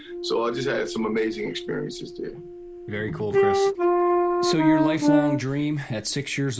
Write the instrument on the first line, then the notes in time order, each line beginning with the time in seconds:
saxophone
0.00 F4
3.30 G4
3.74 F4
4.55 D#4
4.99 D4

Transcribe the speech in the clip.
So I just had some amazing experiences there. Very cool, Chris. So your lifelong dream at six years